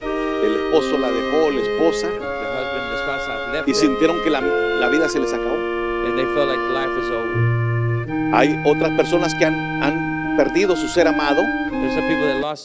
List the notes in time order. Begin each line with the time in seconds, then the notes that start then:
0.00 D#4 G4 A#4 D#5
0.74 C4 C5
1.45 G#3 G#4
2.19 C#4 C#5 F5
3.67 G#3 C5 D#5
4.38 A3 F4 F5
5.11 A#3 A#4 D5
7.33 A#2
8.04 D#3 D#4 G5
10.23 D#4
10.62 F5
10.97 D4 G5
11.69 C4 C5 G#5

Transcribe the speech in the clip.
el esposo la dejó, la esposa, the husband, the spouse have left y them, sintieron que la, la vida se les acabó. and they feel like life is over. Hay otras personas que han, han perdido su ser amado There's some people that lost